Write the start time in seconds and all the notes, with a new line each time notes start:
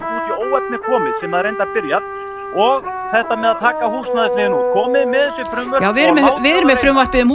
0.00 E4
0.41 G4
0.82 A4
1.20 G4
2.83 F#4
3.23 E4
3.64 D#4
4.03 B3
5.24 E4
5.65 F#4